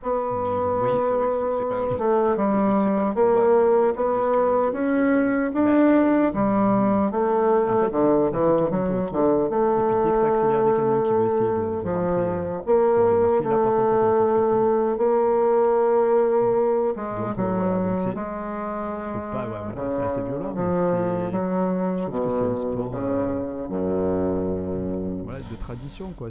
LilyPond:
\new Staff \with { instrumentName = "bassoon" } { \time 4/4 \tempo 4 = 76 b2~ b8 a8 g4 | ais4 b4 cis'4 d'4 | g4 a4 d8 e8 fis8 d8 | a2. f4 |
ais4 a2 ais4~ | ais4. gis8 fis4 gis4~ | gis4 cis4 f4 fis4 | b,4 cis4 fis,2 | }